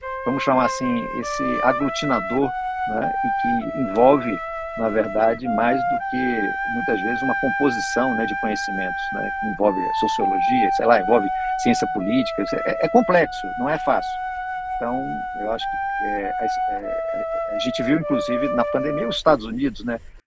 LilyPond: \new Staff \with { instrumentName = "flute" } { \time 4/4 \tempo 4 = 100 c''2 d''4 e''4 | fis''4 g''4 e''2~ | e''4 f''4 g''2~ | g''1 |
a''4 g''4 fis''2 | e''2 fis''2~ | fis''2 g''4 fis''4 | e''2 d''2 | }